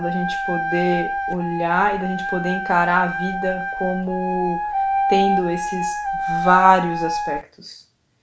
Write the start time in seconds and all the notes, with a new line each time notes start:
0.00 G5
1.37 G#5
2.01 G5
4.05 G#5
4.72 G5
5.39 G#5
6.05 G5
6.73 G#5